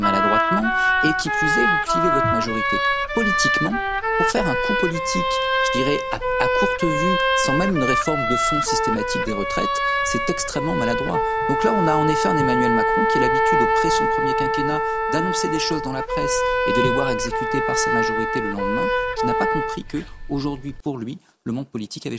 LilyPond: \new Staff \with { instrumentName = "oboe" } { \time 4/4 \tempo 4 = 97 e'4 fis'4 gis'4 e'4 | cis''4 d''4 g'8 a'8 b'4 | c''2 b'4 c''4~ | c''8 d''8 e''4 a'8 b'8 cis''4~ |
cis''4 b'4 a'2~ | a'1~ | a'2 b'2 | a'2 b'4 a'4 | }